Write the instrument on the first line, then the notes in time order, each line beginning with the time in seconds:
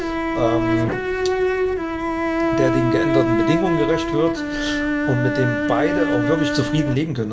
cello
0.00 E4
0.92 F#4
1.76 E4
4.35 D4